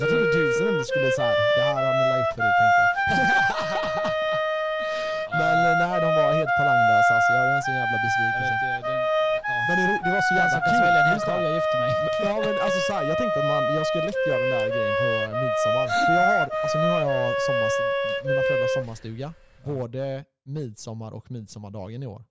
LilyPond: \new Staff \with { instrumentName = "clarinet" } { \time 4/4 \tempo 4 = 102 ais'4. c''8 d''4 e''4 | f''4 g''4 dis''2~ | dis''4 f''4 dis''4 f''4~ | f''4 g''2 dis''4 |
gis''4 fis''4 f''4 dis''4~ | dis''4 cis''4 dis''2 | c''4 cis''4 dis''4 f''4 | dis''4 cis''2 c''4 | }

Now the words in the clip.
Jag trodde dusen ändå skulle så här. det här har ni la gjort förut tänkte jag. Men nej, de var helt talanglösa alltså. Jag var en sån jävla Jag besvikelse. vet, jag- den, ja. Men det, det var så Den jävla som kan kul. svälja en hel det korv, jag gifte mig. Men- Ja men alltså så här, jag tänkte att man, jag skulle lätt göra den där grejen på eh, midsommar. För jag har, alltså nu har jag sommars, mina föräldrars sommarstuga. Både midsommar och midsommardagen i år.